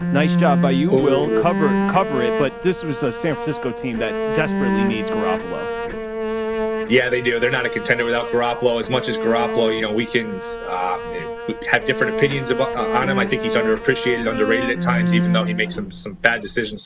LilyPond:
\new Staff \with { instrumentName = "cello" } { \time 4/4 \tempo 4 = 122 f2 ais8 a8 g4 | a4 ais2. | a4 g4 a4 ais4 | a2 ais2~ |
ais2 a2 | ais1 | a4 ais4 a8 g8 a4 | ais4 c'4 f2 | }